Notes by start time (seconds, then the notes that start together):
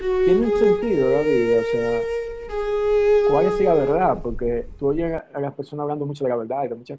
0.00 F#4
0.43 G#4
0.82 A#4
2.48 G#4